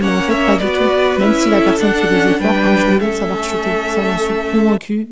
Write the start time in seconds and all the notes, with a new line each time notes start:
0.00 A#3 C#4 C#5 F#5
0.30 E5
0.58 B3 F#4 B4 D5
1.18 C#4 E4 E5
1.51 A4
1.79 D4 F#5
2.08 C#4
2.37 G3 D4 B4 G5
3.00 A3 C#4 A4 E5